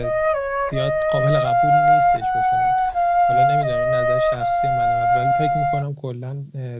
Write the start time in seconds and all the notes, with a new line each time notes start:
0.00 D#5
0.34 C#5
0.72 D#5
1.44 F5
2.19 F#5
2.93 F5
3.62 D#5
4.37 F5